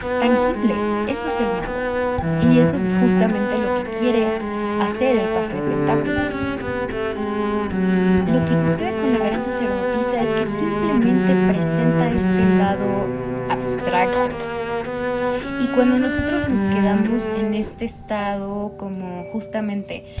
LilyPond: \new Staff \with { instrumentName = "cello" } { \time 4/4 \tempo 4 = 109 b4 gis4 ais4 b4 | e4 fis4 b4 a4 | gis4 a4 d4 d'8 cis'8 | b8 a8 gis4 fis4 e4 |
a4 b4. a8 gis4 | fis4 e4 fis4 b,4~ | b,4 b4 ais4 b4 | cis'4 d'4 g4 a4 | }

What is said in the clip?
tangible. Eso es el mago. Y eso es justamente lo que quiere hacer el paje de pentáculos. Lo que sucede con la gran sacerdotisa es que simplemente presenta este lado abstracto, y cuando nosotros nos quedamos en este estado como justamente